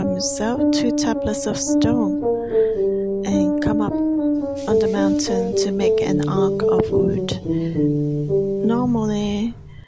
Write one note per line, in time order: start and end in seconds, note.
0.00 0.55 C#4
0.57 1.12 D4
1.12 1.66 C#4
1.66 2.21 D4
2.21 2.49 A#3
2.50 2.75 A3
2.75 3.30 G3
3.30 3.85 D4
3.89 4.17 D#4
4.17 4.40 D4
4.40 4.67 C#4
4.67 4.95 A3
4.95 5.22 D4
5.27 5.51 A#3
5.51 5.79 G3
5.79 6.05 A3
6.05 6.32 D3
6.35 6.60 G3
6.60 6.87 A3
6.90 7.14 G3
7.14 7.42 F#3
7.45 7.72 E3
7.74 8.28 D3
8.28 8.83 G3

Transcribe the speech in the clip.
himself two tablets of stone and come up on the mountain to make an ark of wood. Normally,